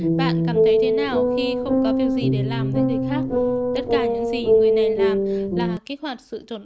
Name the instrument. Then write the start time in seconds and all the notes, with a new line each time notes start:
tuba
0.00 E3
0.53 A3
1.11 B3
1.67 C4
2.21 C3
2.73 C4
3.30 B3
3.88 A#3
4.44 A3
4.96 G3
5.51 F3